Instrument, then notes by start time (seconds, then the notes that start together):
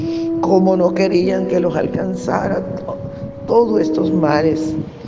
tuba
0.00 E4
1.22 B3
2.44 C#4
3.62 D#4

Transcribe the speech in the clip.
Como no querían que los alcanzara todos estos males.